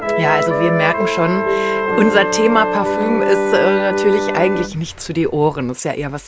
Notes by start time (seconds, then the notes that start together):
0.00 G#3 E4 B4 E5
0.49 D5
0.93 A3 A4 C5
1.44 G3
1.89 F#3 D4
2.81 G3 G4 B4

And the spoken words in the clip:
Ja, also wir merken schon, unser Thema Parfüm ist äh, natürlich eigentlich nicht für die Ohren, ist ja eher was